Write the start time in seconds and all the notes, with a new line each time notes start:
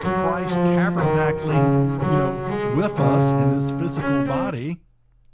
0.02 F#3
0.50 F3
1.01 D#3
1.51 C#3
2.02 F#3
2.49 G#3
2.98 C#3
4.01 C#4
4.25 C4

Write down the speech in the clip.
Christ tabernacling, you know, with us in this physical body.